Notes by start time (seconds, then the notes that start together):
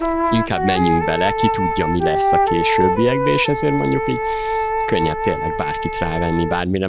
0.00 E4
0.51 F#4
0.74 G#4
0.99 A4
1.98 G4
2.46 A4
2.95 B4
3.44 A4